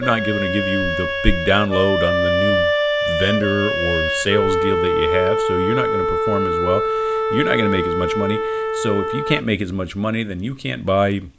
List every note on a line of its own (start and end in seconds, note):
0.01 1.69 C#5
1.69 3.41 D5
3.41 4.27 C#5
4.28 9.42 A4